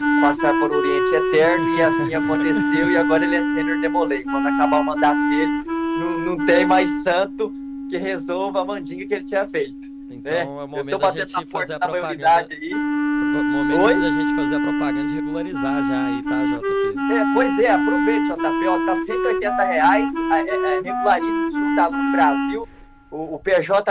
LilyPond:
\new Staff \with { instrumentName = "clarinet" } { \time 4/4 \tempo 4 = 85 d'8 e'8 fis'4 e'4 d'4~ | d'2 cis'4 d'4 | e'4 d'4 cis'2~ | cis'1~ |
cis'2 d'2~ | d'2 cis'4 d'8 g'8 | cis'4 d'4 e'4 fis'8 b8 | cis'8 e'8 fis'8 b8 e'8 d'8 cis'4 | }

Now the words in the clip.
passar o Oriente Eterno, e assim aconteceu, e agora ele é sênior demolei. Quando acabar o mandato dele, não, não tem mais santo que resolva a mandinga que ele tinha feito. Então né? é o momento da gente fazer a propaganda. Aí. Momento Oi? da gente fazer a propaganda de regularizar já aí, tá, JP? É, pois é, aproveite, JP. Ó, tá 180 reais, é, é, regularize junto à Aluno Brasil. O, o, PJ